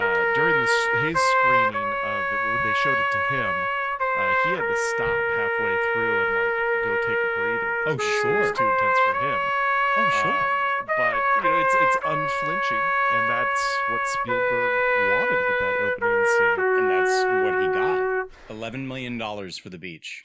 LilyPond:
\new Staff \with { instrumentName = "trumpet" } { \time 4/4 \tempo 4 = 105 ais'2 c''4 cis''4~ | cis''2. c''4 | ais'1~ | ais'2 gis'4 c''4 |
cis''2. dis''8 cis''8 | c''4 cis''2.~ | cis''4 b'2. | ais'4 fis'2. | }